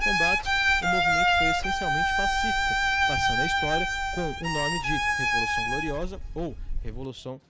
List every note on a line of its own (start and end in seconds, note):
0.00 0.40 G#5
0.45 0.82 G5
0.82 1.62 F5
1.63 4.43 G5
4.43 4.83 A#5
4.83 6.03 G#5